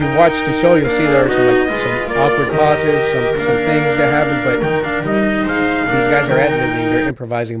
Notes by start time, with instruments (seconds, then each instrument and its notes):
0.00 cello D#4, double bass D#4, viola A#4, trumpet G5
0.82 double bass A#3, cello D4, trumpet F5
1.04 viola G#4
1.24 double bass B3, cello D#4, viola F#4, trumpet D#5
1.68 double bass G#3, cello F4, viola B4
2.06 double bass A#3, viola A#4, trumpet D5
2.51 double bass D#3, cello G4, trumpet D#5
3.36 double bass A#3, cello D4, trumpet F5
4.62 double bass D#3, cello D#4, trumpet G5
4.83 cello D4, trumpet F5
5.03 double bass G3, cello D#4, trumpet D#5
5.43 double bass G#3, viola C5, trumpet F5
5.86 double bass A#3, cello D4, viola A#4
6.29 double bass D#3, cello D#4, trumpet G5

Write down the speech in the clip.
you watch the show, you'll see there are some like some awkward pauses, some some things that happen. But these guys are ad libbing; they're improvising